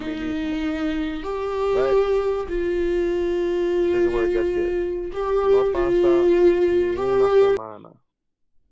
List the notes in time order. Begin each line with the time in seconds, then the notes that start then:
0.00 D#4
1.23 G4
2.48 F4
5.13 G4
5.73 F4
6.96 G4